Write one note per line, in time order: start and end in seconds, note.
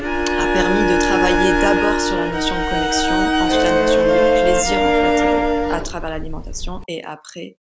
0.00 2.31 D4
0.00 2.31 F4
0.00 3.49 A#4
0.00 2.32 G#5
2.31 4.62 D#4
2.31 3.48 D#4
2.31 4.05 F#5
3.49 4.63 A3
3.49 4.64 C5
4.07 5.81 F5
4.63 5.78 A#3
4.63 5.84 D4
4.63 5.80 A#4